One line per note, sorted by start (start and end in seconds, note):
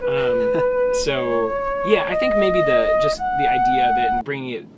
0.00 1.05 B4
1.06 2.09 C#5
2.09 3.14 D#5
3.16 4.21 F#5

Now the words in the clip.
Um, so yeah, I think maybe the just the idea of it and bringing it